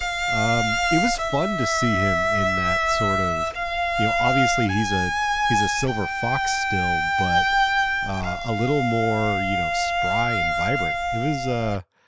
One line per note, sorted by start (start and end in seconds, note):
0.00 1.17 F5
1.18 3.53 E5
3.55 4.68 F5
4.68 5.86 G#5
5.87 8.22 G5
8.24 11.76 F5